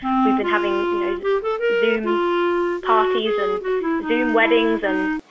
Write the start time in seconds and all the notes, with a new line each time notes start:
0.02 C4
0.41 F4
1.21 G4
1.42 A4
1.59 A#4
2.03 F4
2.81 F#4
3.22 G#4
3.61 F#4
3.81 E4
4.01 D#4
4.40 E4
4.81 D#4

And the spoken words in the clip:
we've been having you know Zoom parties and Zoom weddings and